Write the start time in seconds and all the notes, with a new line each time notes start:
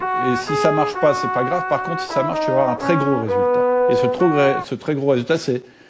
0.00 F#4
0.47 G#4
0.94 F#4
2.09 E4
2.32 D#4
2.79 C#4
3.26 B3
4.19 F#4